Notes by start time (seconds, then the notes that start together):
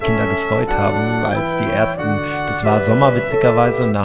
0.00 A3 C#4 A4 E5
0.66 F#3 D4 F#5
1.30 E3 E4 B4 G5
1.66 C#5
1.94 D3 F#4 D5 F#5
2.62 G3 B4 E5
3.29 A3 A4 C#5
3.62 G4 B4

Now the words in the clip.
Kinder gefreut haben, als die ersten, das war Sommer witzigerweise und da